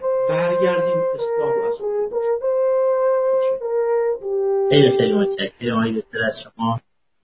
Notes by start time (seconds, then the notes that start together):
0.00 C5
1.18 A#4
1.79 G#4
2.11 A#4
2.40 C5
3.60 A#4
4.21 G4